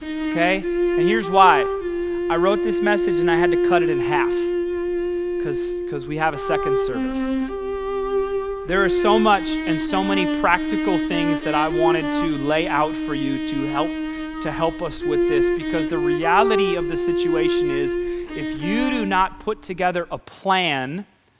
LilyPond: \new Staff \with { instrumentName = "viola" } { \time 4/4 \tempo 4 = 100 dis'4 f'4 g'4 f'4~ | f'1~ | f'2~ f'8 g'4 c'8~ | c'8 g'2 f'4 dis'8~ |
dis'8 d'4 dis'4 d'8 dis'8 f'8 | d'8 dis'2.~ dis'8~ | dis'4 f'4 dis'8 f'8 g'4 | f'2~ f'8 dis'8 d'4 | }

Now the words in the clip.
okay? And here's why. I wrote this message and I had to cut it in half because we have a second service. There is so much and so many practical things that I wanted to lay out for you to help to help us with this because the reality of the situation is if you do not put together a plan